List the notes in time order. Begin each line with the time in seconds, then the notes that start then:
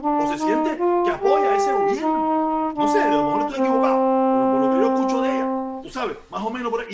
0.00 D4
0.37 D#4
0.75 F4
1.18 G4
1.97 D#4
2.72 D4
3.52 C4